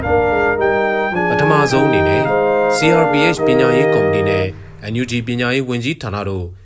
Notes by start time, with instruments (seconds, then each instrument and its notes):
0.00 trombone D4, horn A#4, trumpet F5
0.06 tuba A#3
0.30 tuba G#3
0.56 tuba G3, trombone D#4, trumpet G5
1.11 tuba F3, trombone D4, horn G#4, trumpet G#5
1.69 tuba D#3, trombone D#4, horn G4, trumpet G5
2.24 tuba G#3, horn C5, trumpet F5
2.80 tuba A#3, trombone D4, horn A#4
3.07 horn G#4
3.35 tuba D#3, trombone A#3, horn G4, trumpet D#5